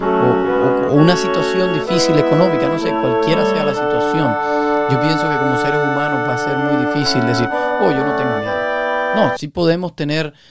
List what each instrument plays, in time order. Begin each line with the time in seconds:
0.00 bassoon F#3, trombone A3, clarinet C#4 F#4
0.45 bassoon G#3, trombone B3
0.92 bassoon A3, trombone C#4, clarinet F#4 C#5
1.85 bassoon G#3, trombone B3, clarinet E4 E5
2.79 bassoon A3, trombone A3, clarinet C#5
3.27 bassoon G3, clarinet A4
3.72 bassoon D3, trombone D4, clarinet F#5
6.54 bassoon D4
7.02 bassoon C#4, trombone E4
7.48 bassoon B3, trombone D4, clarinet D5
7.94 bassoon A3, trombone C#4
8.43 bassoon B3, trombone E4, clarinet G5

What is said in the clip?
o, una situación difícil económica, no sé, cualquiera sea la situación. Yo pienso que como seres humanos va a ser muy difícil decir, oh, yo no tengo miedo. No, sí podemos tener